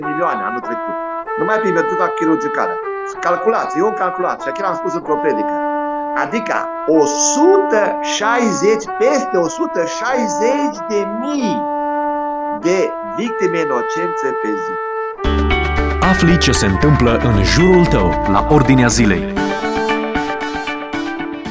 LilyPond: \new Staff \with { instrumentName = "trombone" } { \time 4/4 \tempo 4 = 95 fis'4 e'4 a'2~ | a'8 g'8 fis'2 e'4 | d'2 e'4 d'4~ | d'4 cis'4 fis'4 e'4 |
d'4 e'4 d'2 | e'4 a'2. | g'2~ g'8 f'8 e'4 | d'2 g4 a4 | }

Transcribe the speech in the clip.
milioane anul trecut, numai prin metoda chirurgicală. Calculați, eu am calculat și chiar am spus într-o predică. Adică 160, peste 160 de mii de victime inocente pe zi. Afli ce se întâmplă în jurul tău, la Ordinea Zilei.